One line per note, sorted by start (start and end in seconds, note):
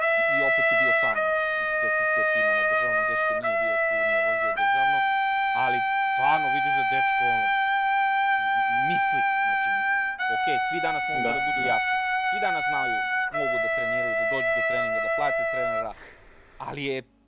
0.00 1.13 E5
1.15 3.41 D#5
3.43 4.56 E5
4.56 10.18 G5
10.18 13.29 F#5
13.33 15.87 E5